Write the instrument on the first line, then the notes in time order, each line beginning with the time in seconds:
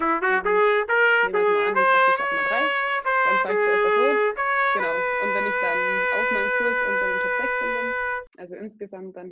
trumpet
0.00 E4
0.21 F#4
0.44 G#4
0.88 A#4
1.33 G#4
1.74 C5
2.17 C#5
3.04 C5
3.48 G#4
4.36 C#5
4.78 B4